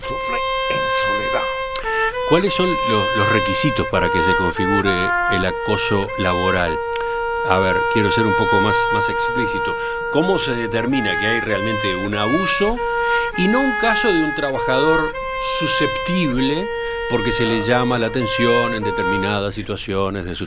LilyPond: \new Staff \with { instrumentName = "oboe" } { \time 4/4 \tempo 4 = 99 c''2. a'8 b'8 | c''2~ c''8 ais'4 a'8 | f'4 ais'4 c''4 ais'4~ | ais'1~ |
ais'2 gis'4 c''4 | cis''4 ais'4 gis'2 | ais'4 c''2 ais'4~ | ais'2 c''4 ais'4 | }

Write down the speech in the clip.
sufre en soledad. ¿Cuáles son los, requisitos para que se configure el acoso laboral? A ver, quiero ser un poco más, más explícito. ¿Cómo se determina que hay realmente un abuso y no un caso de un trabajador susceptible porque se le llama la atención en determinadas situaciones de su